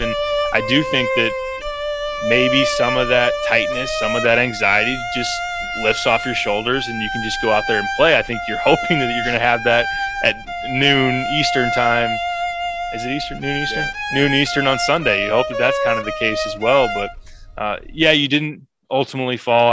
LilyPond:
\new Staff \with { instrumentName = "violin" } { \time 4/4 \tempo 4 = 112 d''4 c''2 d''4~ | d''2. dis''4 | f''1~ | f''8 g''2. f''8~ |
f''4. g''2 f''8~ | f''1~ | f''4 g''4 gis''4 f''4 | dis''4 cis''4 dis''4 f''4 | }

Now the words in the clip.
And I do think that maybe some of that tightness, some of that anxiety just lifts off your shoulders and you can just go out there and play. I think you're hoping that you're going to have that at noon Eastern time. Is it Eastern noon Eastern? Yeah, Noon Eastern on Sunday. You hope that that's kind of the case as well. But uh, yeah, you didn't ultimately fall.